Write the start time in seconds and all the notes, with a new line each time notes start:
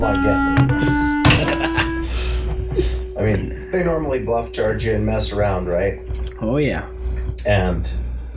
0.01 C#4
0.67 D4
1.40 E4
2.07 F#4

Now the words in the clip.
not get me. I mean, they normally bluff charge you and mess around, right? Oh yeah. And